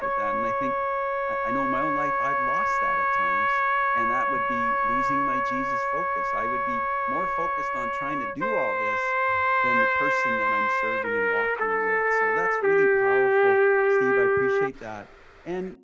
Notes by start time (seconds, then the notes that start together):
0.00 C#5
8.41 C5
11.04 A#4
11.59 A4
12.62 G4